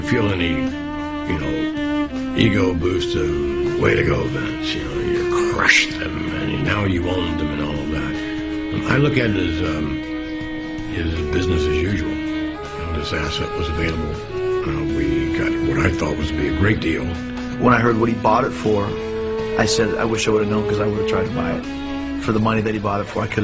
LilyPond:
\new Staff \with { instrumentName = "viola" } { \time 4/4 \tempo 4 = 86 d'8 c'8 d'4 dis'8 d'8 c'4 | f'2 dis'4 f'4 | dis'2 d'4 dis'4~ | dis'1 |
fis'4 dis'4 gis'2~ | gis'8 fis'8 e'2 dis'4 | b2. a4~ | a4 gis4 a8 b8 cis'4 | }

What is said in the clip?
feel any, you know, ego boost of way to go, Vince. You know, you crushed them and now you owned them and all of that. Um, I look at it as um, is business as usual. You know, this asset was available. Uh, we got what I thought was to be a great deal. When I heard what he bought it for, I said I wish I would have known because I would have tried to buy it for the money that he bought it for. I could